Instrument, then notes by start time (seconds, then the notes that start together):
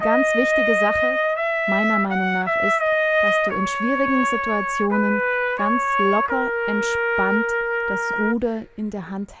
trumpet
0.00 D#5
1.36 E5
2.10 F#5
2.45 E5
2.79 D#5
3.50 C#5
4.90 B4
5.58 C#5
6.29 A#4